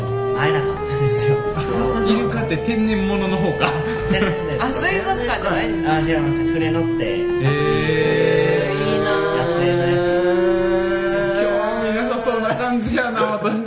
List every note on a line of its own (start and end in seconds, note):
0.00 0.76 G4
0.76 1.54 G#4
1.54 2.33 G4
2.36 5.50 A4
5.50 7.05 E4
7.05 7.45 F4
7.45 7.83 G4
7.83 8.62 A4
8.66 9.45 G4
9.46 11.82 F4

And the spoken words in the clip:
会えなかったんですよ。う イルカって天然物の方か。あ水族館じゃないんですか？あ違いました船乗って。えいいな野生のや興味なさそうな感じやなまた。